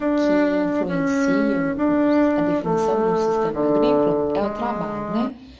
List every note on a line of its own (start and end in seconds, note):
0.00 0.86 D4
0.87 1.76 C#4
1.76 2.64 D4
2.64 3.52 A3
3.53 4.41 D3
4.41 5.29 G#3